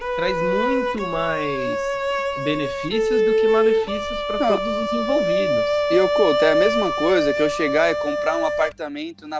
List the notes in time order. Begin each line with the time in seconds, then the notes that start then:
0.00 B4
0.98 C#5
2.90 A4
3.87 D5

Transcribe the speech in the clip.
Traz muito mais benefícios do que malefícios para todos os envolvidos. E eu Couto, é a mesma coisa que eu chegar e comprar um apartamento na